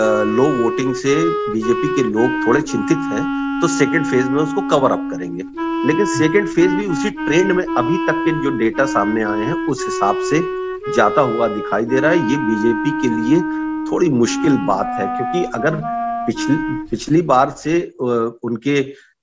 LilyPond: \new Staff \with { instrumentName = "clarinet" } { \time 4/4 \tempo 4 = 114 fis'2 gis'4 fis'4 | dis'4 cis'2.~ | cis'2~ cis'8 e'4.~ | e'8 d'8 cis'8 dis'4 e'4.~ |
e'8 dis'4 e'4 fis'4.~ | fis'8 gis'2 dis'4.~ | dis'2. cis'4 | b4. ais16 gis16 ais4 dis'4 | }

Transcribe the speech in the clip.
लो वोटिंग से बीजेपी के लोग थोड़े चिंतित हैं तो सेकेंड फ़ेज़ में उसको कवर अप करेंगे। लेकिन सेकेंड फ़ेज़ भी उसी ट्रेंड में अभी तक के जो डेटा सामने आए हैं उस हिसाब से जाता हुआ दिखाई दे रहा है। ये बीजेपी के लिए थोड़ी मुश्किल बात है क्योंकि अगर पिछली पिछली बार से उनके